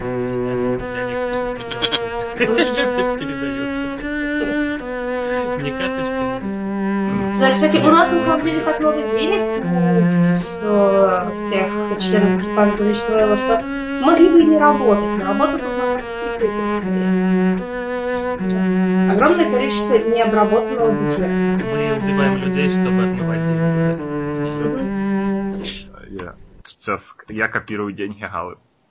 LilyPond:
\new Staff \with { instrumentName = "cello" } { \time 4/4 \tempo 4 = 75 b,4 b4 ais4 b4 | cis'4 d'4 b4 c'4 | g2 c'8 ais8 a4 | f4 ais4 gis4 fis8 gis8 |
ais8 c'8 cis'4 gis4 cis'8 b8 | ais8 gis8 fis4 b4 fis4 | gis4 a4 d8 fis8 a8 g8 | fis4 e4 d4 g4 | }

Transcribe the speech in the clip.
сняли, или они каким образом передаются? Не карточками же спец. Да, кстати, у нас на ну, самом деле так много денег у э, всех членов экипажа двуличного Эллы, что могли бы и не работать, но работа тут нужна как прикрытие скорее. Да. Огромное количество необработанного бюджета. Мы убиваем людей, чтобы отмывать деньги, да? Мгм. я сейчас я копирую деньги Галы.